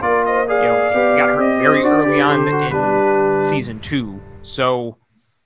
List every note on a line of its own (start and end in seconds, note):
0.00 0.90 A#3
0.00 0.46 F4
0.00 0.23 A#4
0.00 0.24 D5
0.25 0.47 C5
0.25 0.48 D#5
0.47 0.92 G#4
0.47 1.60 D5
0.47 1.39 F5
0.93 1.38 B3
0.93 1.82 G4
1.38 1.82 C4
1.38 1.83 D#5
1.60 2.05 C5
1.82 2.27 D4
1.82 2.03 F#4
1.82 2.28 D5
2.03 2.48 G4
2.03 2.25 B4
2.25 2.71 D3
2.25 2.70 A4
2.25 2.70 C5
2.51 2.72 F#4
2.70 3.61 G3
2.70 3.62 D4
2.70 3.65 G4
2.70 3.60 B4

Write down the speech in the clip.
you know, he got hurt very early on in season two. So,